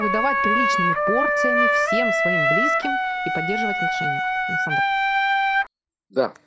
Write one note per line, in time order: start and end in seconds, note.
0.00 0.94 C#5
0.95 1.87 D5
1.87 2.80 E5
2.82 4.70 F#5
4.70 5.63 G5